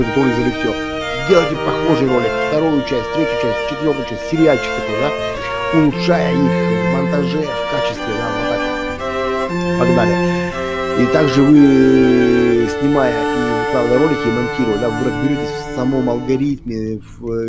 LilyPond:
<<
  \new Staff \with { instrumentName = "violin" } { \time 4/4 \tempo 4 = 117 g''2 f''4 dis''4 | f''4 d''2.~ | d''8 f''4 dis''4 cis''4 c''8~ | c''2~ c''8 d''4 g''8~ |
g''4. e''4 a''4.~ | a''8 e''2 g''4.~ | g''8 fis''2.~ fis''8~ | fis''1 | }
  \new Staff \with { instrumentName = "violin" } { \time 4/4 ais'4 dis''4. d''8 ais'4 | c''4 ais'2.~ | ais'8 c''2 ais'4 a'8~ | a'2~ a'8 ais'4 d''8~ |
d''4. c''2~ c''8~ | c''2~ c''8 a'4.~ | a'1~ | a'1 | }
  \new Staff \with { instrumentName = "viola" } { \time 4/4 dis'4 ais'4. gis'8 g'4 | f'1~ | f'1~ | f'2.~ f'8 d'8~ |
d'4. g'4 f'4.~ | f'8 g'2 e'4.~ | e'8 d'2.~ d'8~ | d'1 | }
  \new Staff \with { instrumentName = "cello" } { \time 4/4 dis'2 ais4 dis4 | a4 ais2.~ | ais8 a2 ais4 f8~ | f2~ f8 ais4 b8~ |
b4. c'4 f4.~ | f8 c'2 cis'4.~ | cis'8 d'2. d8~ | d1 | }
>>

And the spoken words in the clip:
этот ролик залетел, делайте похожий ролик, вторую часть, третью часть, четвертую часть, сериальчик такой, да, улучшая их в монтаже, в качестве, да, вот так вот. Погнали. И также вы, снимая и выкладывая ролики и монтируя, да, вы разберетесь в самом алгоритме в,